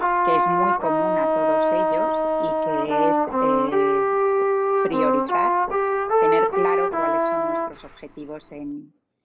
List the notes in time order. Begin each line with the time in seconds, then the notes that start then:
0.00 F4
0.81 D#4
2.88 D4
3.31 C4
3.71 G4
4.91 C4
5.28 F4
5.70 G4
6.09 A4
6.52 G4
6.92 E4